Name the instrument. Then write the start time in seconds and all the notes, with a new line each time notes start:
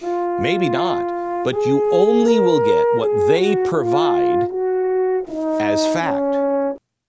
horn
0.01 F4
1.51 G#4
2.26 A#4
3.01 G#4
3.35 F#4
3.75 F4
4.49 F#4
5.27 D#4
6.00 C#4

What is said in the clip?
Maybe not, but you only will get what they provide as fact.